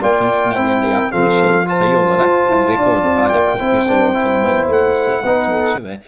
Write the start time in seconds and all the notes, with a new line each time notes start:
0.00 A#3 F4 D5 G5
0.53 C4 E4 C5
0.83 A#4
1.10 F3 C4 A4 F5
1.65 F4 C5 A5
2.19 F4
2.48 E4
2.75 D4 D5
3.02 C4
3.28 A#3 G5
3.59 C4 E4 C5
3.87 D4
4.13 E4
4.42 B3
4.68 A3 F#5
5.23 B3 D#4 B4
5.50 A4